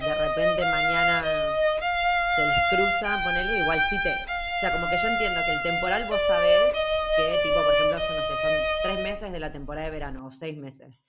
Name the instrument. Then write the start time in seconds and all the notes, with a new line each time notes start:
violin
0.00 D#5
0.61 F5
1.22 D#5
1.81 F5
3.03 G5
4.27 F5
6.11 D5
6.73 D#5
7.32 D5
7.96 D#5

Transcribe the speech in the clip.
de repente mañana se les cruza, ponele, igual sí te. O sea, como que yo entiendo que el temporal vos sabés que, tipo, por ejemplo, son, no sé, son tres meses de la temporada de verano o seis meses.